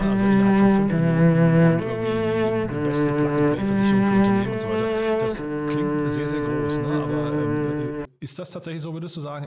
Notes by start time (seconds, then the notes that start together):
0.00 G3
0.91 E3
1.79 A3
2.69 D3
3.57 G3
4.45 A3
5.38 D3